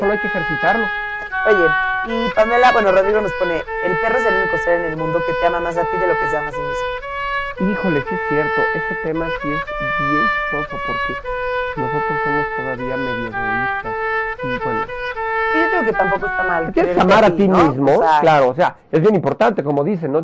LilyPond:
\new Staff \with { instrumentName = "oboe" } { \time 4/4 \tempo 4 = 115 gis'2~ gis'8 fis'4. | b'8 cis''4 b'16 a'16 b'4 a'4~ | a'4. b'4. a'4~ | a'8 b'4 cis''4 b'4 a'8~ |
a'4. b'8 cis''8 d''4.~ | d''8 cis''4 b'4 a'4.~ | a'8 b'4 g'4 a'4 b'8 | a'8 b'8 a'4. g'8 fis'4 | }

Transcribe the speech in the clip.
solo hay que ejercitarlo. Oye, y Pamela, bueno, Rodrigo nos pone, el perro es el único ser en el mundo que te ama más a ti de lo que se ama a sí mismo. Híjole, sí es cierto, ese tema sí es bien chistoso porque nosotros somos todavía medio egoístas y bueno, Que yo digo que tampoco está mal. tienes amar a ti ¿no? mismo, claro, o sea, es bien importante, como dicen, ¿no?